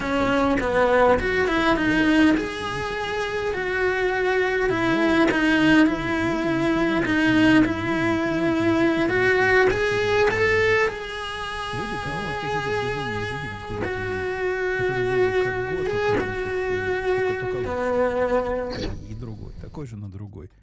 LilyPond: \new Staff \with { instrumentName = "cello" } { \time 4/4 \tempo 4 = 102 cis'4 b4 fis'8 e'8 dis'4 | gis'2 fis'2 | e'4 dis'4 e'2 | dis'4 e'2~ e'8 fis'8~ |
fis'8 gis'4 a'4 gis'4.~ | gis'2.~ gis'8 fis'8~ | fis'2. gis'8 fis'8~ | fis'2 b2 | }